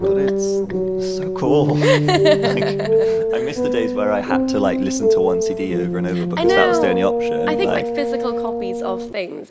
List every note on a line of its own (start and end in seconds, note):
0.00 0.68 G3
0.71 1.42 F#3
1.42 2.14 D3
2.15 2.85 G3
2.85 3.55 A3
3.55 4.27 B3
4.28 5.00 C4
5.00 5.69 A3
5.69 6.41 F3
6.42 9.10 A#3